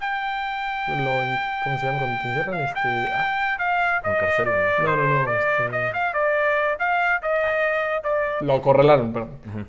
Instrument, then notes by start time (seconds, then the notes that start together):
trumpet
0.00 G5
2.51 F5
2.75 G5
3.58 F5
4.03 D#5
4.44 D5
4.87 C5
5.26 D5
5.72 D#5
5.93 F5
6.13 D5
6.79 F5
7.22 D#5
8.03 D5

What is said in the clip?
lo ¿cómo se llama cuando te encierran? Este, ah, Lo encarcelan, ¿no? no, no, no, este, ay, lo acorralaron, perdón.